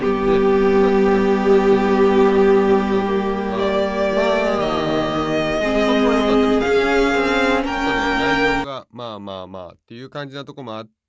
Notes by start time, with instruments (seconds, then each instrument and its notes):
0.00 cello G3, viola B3, violin G4
3.07 viola A#3
3.58 violin D5
4.58 cello D#3, violin D#5
5.59 cello G#3, viola C4, violin G#4
6.60 viola C#4, cello C#4, violin F5
7.14 cello C4
7.63 cello A#3, violin A#4 G5